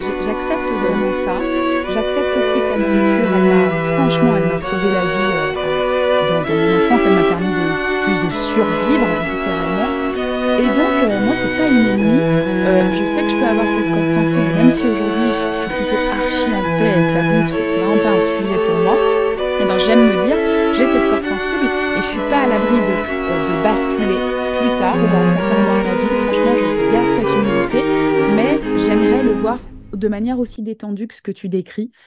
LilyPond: <<
  \new Staff \with { instrumentName = "violin" } { \time 4/4 \tempo 4 = 65 b'4. cis''8 d''4 e''4~ | e''4 fis''4 d''4 e''4 | fis''4 e''2 dis''8 e''8 | fis''4 gis''2. |
fis''2 gis''4 cis''4 | a'4 d''4 e''4 fis''4 | e''2 dis''4 cis''4 | b'4 ais'8 b'16 cis''16 ais'4 gis'4 | }
  \new Staff \with { instrumentName = "violin" } { \time 4/4 fis'2 b'2~ | b'4 cis''4 b'4 a'8 g'8 | fis'4 b'4 fis'2 | b'2.~ b'8 cis''16 dis''16 |
cis''4 b'2 a'4 | cis''4 b'4 a'8 g'8 fis'4 | b'4 fis'2 gis'8 ais'8~ | ais'8 gis'4 g'16 f'16 g'4 dis'4 | }
  \new Staff \with { instrumentName = "viola" } { \time 4/4 d'4. e'8 fis'4 e'8 fis'8 | g'4 fis'2 e'4 | d'2 cis'4 b8 cis'8 | dis'4 e'2.~ |
e'4 dis'4 e'2 | g'4 fis'4 e'4 d'4~ | d'4 cis'4 b4. ais8 | b8 dis'8 e'8 ais8 dis'8 cis'8 c'4 | }
  \new Staff \with { instrumentName = "cello" } { \time 4/4 b2~ b8 a8 g8 fis8 | e4 ais4 b4 cis'4 | d'4 gis4 ais4 b4 | b,4 e8 fis8 gis4 e4 |
a4 b4 e4 a4~ | a4 b4 cis'4 d'4 | gis4 ais4 b4 f8 g8 | gis4 cis4 dis4 gis,4 | }
>>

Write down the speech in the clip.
j'accepte vraiment ça. J'accepte aussi que la nourriture, elle m'a franchement, elle m'a sauvé la vie à, dans, dans, mon enfance. Elle m'a permis de juste de survivre littéralement. Et donc moi, c'est pas une ennemie. Euh, je sais que je peux avoir cette corde sensible, et même si aujourd'hui je, suis plutôt archi en paix avec la bouffe, c'est vraiment pas un sujet pour moi. Eh ben, j'aime me dire, j'ai cette corde sensible et je suis pas à l'abri de, euh, de basculer plus tard ou à certains moments de ma vie. Franchement, je, garde cette humilité, mais j'aimerais le voir de manière aussi détendue que ce que tu décris.